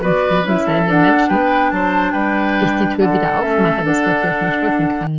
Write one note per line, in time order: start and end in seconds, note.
0.00 0.43 B3
0.00 0.42 F#4
0.00 0.64 B4
0.00 0.46 D5
0.43 0.86 C#4
0.43 0.86 E4
0.43 0.90 E5
0.65 1.28 A4
0.86 3.39 D4
0.86 1.29 D4
0.86 1.28 F#5
1.28 1.71 B3
1.28 1.70 B4
1.28 1.70 G5
1.70 2.13 F#3
1.70 2.12 C5
1.70 2.11 A5
2.11 2.97 G3
2.11 2.97 B4
2.11 2.96 G5
2.99 3.41 D3
2.99 5.07 A4
2.99 3.41 F#5
3.39 3.82 A3
3.39 3.81 C#4
3.39 3.83 E5
3.82 5.07 D4
3.82 5.07 F#5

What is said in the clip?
im Frieden seienden Menschen, ich die Tür wieder aufmache, dass Gott durch mich wirken kann.